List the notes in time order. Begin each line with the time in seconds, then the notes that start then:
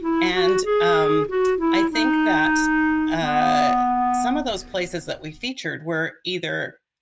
0.00 E4
0.32 F#4
0.63 G#4
1.28 F#4
1.57 E4
1.91 D#4
3.19 B3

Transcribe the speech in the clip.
and um, I think that uh, some of those places that we featured were either